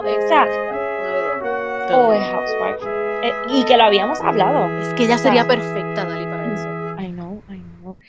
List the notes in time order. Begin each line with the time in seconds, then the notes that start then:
0.00 G#3 G#4 C5 D#5
0.70 C#4 C#5 E5
1.39 A#3 F#4 F#5
2.08 B3 B4 D#5
2.45 A3
2.80 G#3 G#4 E5
3.49 B3 A4 D#5
3.86 F#4
4.18 E3 G#4 E5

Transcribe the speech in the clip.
O es o sea, Housewife, uno de dos. te lo o digo. es housewife. Eh, y que lo habíamos hablado. Es que ella O sea, sería perfecta, Dali, para eso. I know, I know.